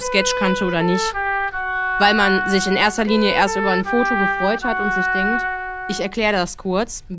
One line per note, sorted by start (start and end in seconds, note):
0.00 0.77 B4
0.78 1.13 A4
1.13 1.51 G4
1.51 3.05 F#4
3.06 3.44 B4
3.45 3.83 A4
3.84 4.60 G4
4.60 6.14 F#4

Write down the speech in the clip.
Sketch kannte oder nicht weil man sich in erster Linie erst über ein Foto gefreut hat und sich denkt, ich erkläre das kurz ein